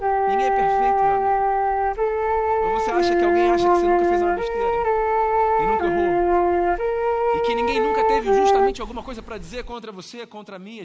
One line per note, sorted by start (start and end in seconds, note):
0.00 1.94 G4
1.97 2.92 A4
2.92 4.37 F4
4.37 4.84 A#4
4.84 5.79 A4
5.79 6.76 F4
6.77 7.74 A#4
7.74 8.22 A4
8.24 8.73 G4